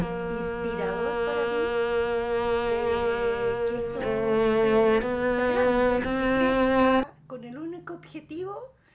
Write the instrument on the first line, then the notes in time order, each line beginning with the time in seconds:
cello
0.00 A#3
4.04 A3
5.01 B3
6.04 C4